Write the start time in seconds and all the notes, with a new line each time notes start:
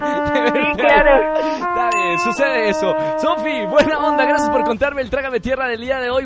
0.00 D4
0.81 D#4
1.60 F4
2.37 D#4
3.98 D4